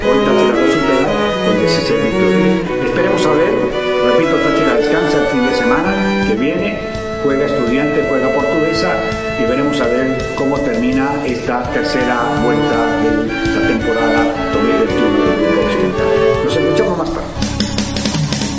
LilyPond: <<
  \new Staff \with { instrumentName = "violin" } { \time 4/4 \tempo 4 = 113 dis''4 e''4 dis''4 cis''4~ | cis''4 b'2 d''4 | e''4 fis''2 g''4 | e''1~ |
e''1~ | e''2 fis''2~ | fis''4 g''4 fis''4 e''4 | d''2 cis''4 d''4 | }
  \new Staff \with { instrumentName = "violin" } { \time 4/4 b'8 ais'8 gis'8 ais'8 b'2 | ais'4 fis'2 b'4~ | b'8 a'4. b'2 | a'1~ |
a'1~ | a'1~ | a'2.~ a'8 g'8 | fis'4 b'4 a'2 | }
  \new Staff \with { instrumentName = "viola" } { \time 4/4 gis'8 fis'8 e'8 fis'8 gis'2 | fis'8 e'8 dis'2 fis'4 | e'4 d'2. | cis'1~ |
cis'1~ | cis'2 d'2~ | d'4 e'4 d'4 cis'4 | d'4 e'8 fis'8 g'4 fis'4 | }
  \new Staff \with { instrumentName = "cello" } { \time 4/4 gis4 cis'4 gis8 fis8 e8 cis8 | fis4 b,2 b4 | cis'4 d'4 b4 g4 | a1~ |
a1~ | a2 d'4 d4 | d'4 cis'4 d'4 a4 | b8 a8 gis4 a4 d4 | }
>>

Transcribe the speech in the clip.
Hoy Táchira lo supera con 16 victorias. Esperemos a ver, repito, Táchira descansa el fin de semana que viene, juega estudiante, juega portuguesa y veremos a ver cómo termina esta tercera vuelta de la temporada 2021 del Grupo Occidental. Nos escuchamos más tarde.